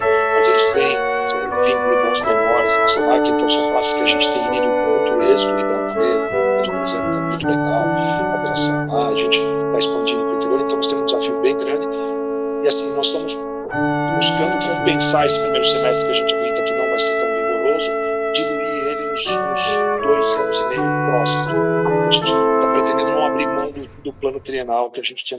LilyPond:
<<
  \new Staff \with { instrumentName = "trumpet" } { \time 4/4 \tempo 4 = 81 e''4 fis''4 d''4 e''4 | fis''2. e''4~ | e''2 fis''2 | e''1~ |
e''2~ e''8 fis''4.~ | fis''8 e''2.~ e''8~ | e''2 d''4 cis''8 b'8~ | b'2 a'2 | }
  \new Staff \with { instrumentName = "horn" } { \time 4/4 cis''2 b'4 a'4~ | a'2 b'2 | a'1~ | a'1~ |
a'1~ | a'1~ | a'1~ | a'4 gis'4 e'2 | }
  \new Staff \with { instrumentName = "trombone" } { \time 4/4 a'4 fis'2 e'4 | d'1 | cis'8 b8 cis'4 d'2 | cis'1~ |
cis'2~ cis'8 d'4.~ | d'8 cis'2.~ cis'8~ | cis'2 fis'4 e'4 | fis'4 e'8 d'8 c'2 | }
  \new Staff \with { instrumentName = "tuba" } { \time 4/4 a4 ais4 b4 cis'4 | d'4. cis'8 b8 a8 g4 | a8 g8 fis8 e8 d8 e8 fis8 d8 | a1~ |
a2~ a8 d8 e8 fis8 | d8 a2.~ a8~ | a2 fis8 gis8 a4 | d4 e4 a2 | }
>>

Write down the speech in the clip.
mas eles têm é, vínculo e boas memórias à nossa marca, então são praças que a gente tem ido com muito êxito, Ribeirão Preto, por exemplo, está muito legal, a operação lá, a gente está expandindo para o interior, então nós temos um desafio bem grande, e assim, nós estamos buscando compensar esse primeiro semestre que a gente acredita que não vai ser tão vigoroso, diluir ele nos, nos dois anos e meio próximos. A gente está pretendendo não abrir mão do, do, plano trienal que a gente tinha